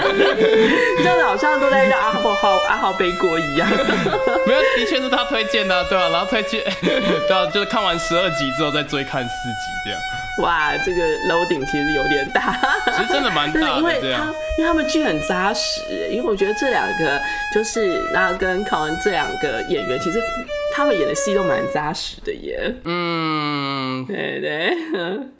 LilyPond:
\new Staff \with { instrumentName = "violin" } { \time 4/4 \tempo 4 = 88 g'8 a'8 b'4 c''4 d''4 | e''2 c''4 cis''4~ | cis''2 d''4 e''4~ | e''4 fis''2~ fis''8 g''8 |
a''4 g''4 fis''2 | dis''1 | gis''2 e''4 fis''4~ | fis''4 e''4 d''4 cis''4 | }